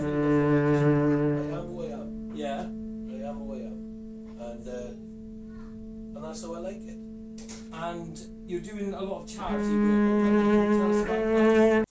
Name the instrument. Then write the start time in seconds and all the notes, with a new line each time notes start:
cello
0.00 D3
1.58 A3
9.48 G#3
11.07 A3